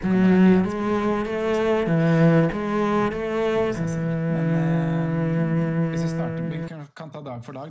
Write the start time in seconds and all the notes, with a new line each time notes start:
0.03 F#3
0.64 G#3
1.25 A3
1.86 E3
2.52 G#3
3.12 A3
3.76 E3